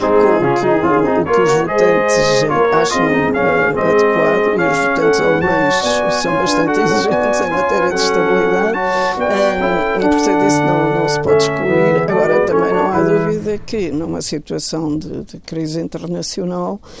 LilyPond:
<<
  \new Staff \with { instrumentName = "trumpet" } { \time 4/4 \tempo 4 = 144 gis'2. cis''4 | dis''2 cis''4 dis''4 | f''4 dis''2 f''4 | fis''4 a''4 gis''2 |
fis''4 gis''2 fis''4~ | fis''4 a''4 g''2 | fis''2. e''4~ | e''4 d''4 cis''4 b'4 | }
  \new Staff \with { instrumentName = "horn" } { \time 4/4 dis'4 f'8 dis'8 gis'4 ais'4 | c''2 ais'4 gis'4~ | gis'1 | a'8 b'8 cis''4 d''4 cis''8 b'8 |
a'4 d''4 cis''8 b'8 a'4~ | a'4 cis''4 d''4 a'4~ | a'1~ | a'8 gis'8 fis'4 e'8 fis'8 gis'4 | }
  \new Staff \with { instrumentName = "trombone" } { \time 4/4 c'4 cis'8 dis'8 f'8 dis'8 f'8 fis'8 | gis'2 f'8 fis'8 f'8 dis'8 | cis'4 c'2 cis'4~ | cis'4 fis'2 f'4 |
fis'2 f'4 cis'4~ | cis'4 fis'2 e'4 | d'2. cis'4 | b4 a8 b8 cis'8 d'8 e'4 | }
  \new Staff \with { instrumentName = "tuba" } { \time 4/4 gis4 cis4 cis'8 c'8 ais4 | gis2 ais4 c'4 | cis'4 gis2 cis'4 | a8 gis8 fis4 b4 cis'8 d'8~ |
d'8 cis'8 b4 cis'4 fis4~ | fis2 b4 cis'4 | d'4 d2 a4 | e4 fis8 gis8 a4 e4 | }
>>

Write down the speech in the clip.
com o, que o, o que os votantes acham uh, adequado e os votantes alemães são bastante exigentes em matéria de estabilidade um, e portanto isso não, não se pode excluir. Agora também não há dúvida que numa situação de, de crise internacional